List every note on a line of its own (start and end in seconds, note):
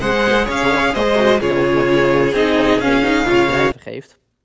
0.00 0.48 G#3
0.00 1.15 G#4
0.00 0.45 C5
0.00 0.47 F#5
0.45 0.94 C#4
0.45 0.91 C#5
0.45 0.94 F5
0.94 1.41 G#3
0.94 1.40 C5
0.94 1.40 D#5
1.15 1.38 F#4
1.40 2.33 C#3
1.40 2.33 F4
1.40 3.26 G#4
1.40 2.34 C#5
2.33 2.79 C4
2.33 2.81 D#4
2.33 2.80 D#5
2.79 3.25 C#4
2.79 3.02 C#4
2.79 3.72 F5
3.02 3.25 D#4
3.25 3.72 C#3
3.25 3.48 F4
3.25 3.72 C#5
3.49 3.72 F#4